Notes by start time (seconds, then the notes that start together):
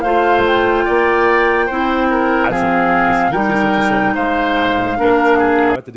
0.00 A3 F4 C5 F5
0.46 G5
0.84 A#3 D5
1.65 C4 E4 C5
2.10 A#4
2.49 F3 C4 G#4 F5
3.31 G3 D#4 A#4 G5
4.15 G#3 C5 F5
4.97 A#3 D4 A#4
5.38 G#4